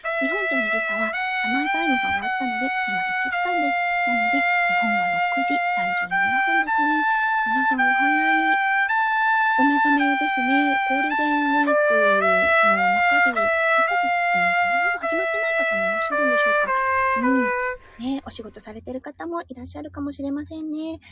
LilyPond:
\new Staff \with { instrumentName = "trumpet" } { \time 4/4 \tempo 4 = 108 e''2 fis''4 g''4 | fis''2 f''2~ | f''2. g''4 | a''2 g''2 |
a''2 g''2 | a''4 d''4 e''4 f''4 | e''4 f''2 e''4~ | e''4 d''4 c''4 b'4 | }